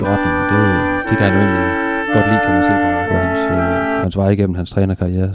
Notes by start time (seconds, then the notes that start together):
0.00 B3 D4 D5 G5
1.03 C#4 E4 A4
2.06 D4 F5
3.04 A3 C#4 E5
3.56 G4